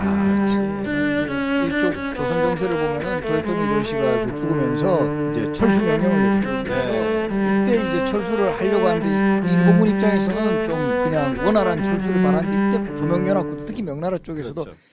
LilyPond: \new Staff \with { instrumentName = "cello" } { \time 4/4 \tempo 4 = 140 g2 d'4 cis'4 | d'8 cis'8 b4 ais4 b8 a8 | gis4 a4 d2~ | d4 g8 a8 g4 c'8 b8 |
a4 g4 c'4 ais4 | a4 g4 f4 g4 | a4 b4 c'8 b8 a8 g8 | fis4 g4 d2 | }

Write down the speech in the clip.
아, 예, 뭐 맞습니다. 이제 이쪽 조선 정세를 보면은 도요토미 히데요시가 그 죽으면서 이제 철수 명령을 내리죠. 그래서 네. 이때 이제 철수를 하려고 하는데 이- 일본군 입장에서는 좀 그냥 원활한 철수를 바라는데 이때 조명연합군도 특히 명나라 쪽에서도 그렇죠.